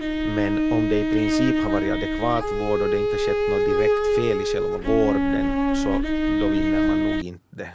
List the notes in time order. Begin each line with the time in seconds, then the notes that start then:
0.00 D#4
2.39 G#4
4.83 C#4
6.03 D#4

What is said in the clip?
Men om det i princip har varit adekvat vård och det inte har skett något direkt fel i själva vården, så då vinner man nog inte.